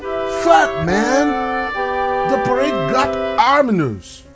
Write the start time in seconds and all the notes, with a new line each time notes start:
0.00 E4 G4 B4 E5
0.45 C#5
0.84 D4 A4 D5 F#5
1.25 C4
1.73 B3 G4 G5
2.53 C4 C5 E5
2.97 B4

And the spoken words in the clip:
Fuck, man! The parade got ominous.